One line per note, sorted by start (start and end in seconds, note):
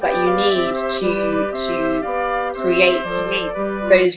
0.00 0.51 B3
0.00 3.06 G4
0.00 0.74 D5
0.00 0.25 G5
0.25 0.49 F5
0.49 1.01 C4
0.49 1.00 E5
0.74 0.99 C5
1.01 1.50 G3
1.01 1.53 B4
1.01 1.52 D5
1.50 2.01 C4
1.50 2.01 C5
1.50 2.02 E5
2.01 2.55 B3
2.01 2.52 D5
2.01 2.53 F5
2.53 3.03 C4
2.53 3.53 C5
2.53 3.03 E5
3.03 3.54 F3
3.03 3.55 A4
3.03 4.05 D5
3.53 4.05 G3
3.53 3.81 G4
3.53 4.04 B4
3.82 4.05 F4